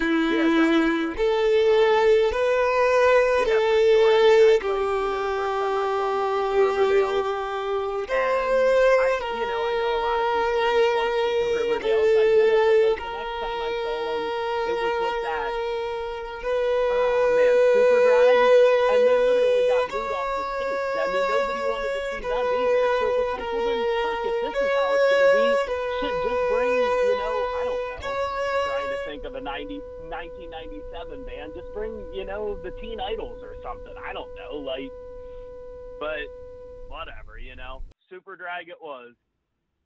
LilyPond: \new Staff \with { instrumentName = "violin" } { \time 4/4 \tempo 4 = 52 e'4 a'4 b'4 a'4 | g'2. c''4 | ais'2~ ais'16 a'4 ais'8.~ | ais'2~ ais'16 b'4.~ b'16~ |
b'4~ b'16 cis''2 b'8.~ | b'16 ais'4 cis''4 b'4.~ b'16~ | b'16 cis''4 b'2~ b'8.~ | b'1 | }